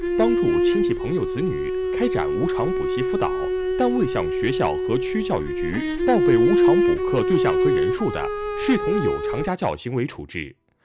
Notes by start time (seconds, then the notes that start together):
0.00 F4
0.98 F#4
5.46 F4
5.75 D#4
5.98 F4
6.96 F#4
7.98 G#4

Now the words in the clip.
帮助亲戚朋友子女开展无偿补习辅导，但未向学校和区教育局报备无偿补课对象和人数的，视同有偿家教行为处置。